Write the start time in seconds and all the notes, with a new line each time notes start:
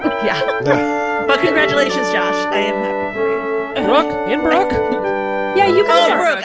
0.00 C#4 E4 A#4 G5
0.31 A4
0.63 D4 F5
1.24 A3 C#4 E5
1.57 G3
1.87 F#3 D4 D5
2.49 G3 B4 E5
3.13 A3 C#4 A4
3.76 D4 F#5
4.06 C#4
4.38 B3 B4
4.71 A3
5.01 G3 G5
5.62 G#3 E4 E5
5.95 D4